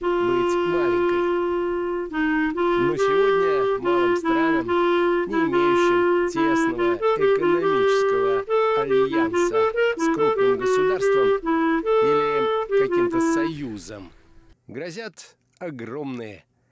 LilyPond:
\new Staff \with { instrumentName = "clarinet" } { \time 4/4 \tempo 4 = 142 f'1~ | f'4 dis'4 f'4 g'4~ | g'4 f'4 e'4 f'4~ | f'8 e'8 f'2 e'4 |
f'8 a'8 g'8 f'8 g'2 | a'4 g'8 e'8 f'8 a'8 ais'8 e'8 | a'8 g'8 fis'4 g'4 e'4 | a'2 g'8 f'8 e'4 | }